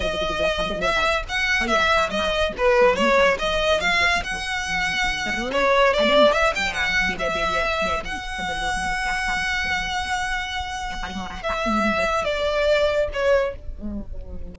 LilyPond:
\new Staff \with { instrumentName = "violin" } { \time 4/4 \tempo 4 = 142 dis''2 e''4 fis''4 | e''4 dis''4 b'4 cis''4 | dis''4 f''4 fis''2~ | fis''4 cis''4 d''4 e''8 g''8 |
fis''4 e''2 fis''4~ | fis''1~ | fis''2. e''4~ | e''4 d''2 cis''4 | }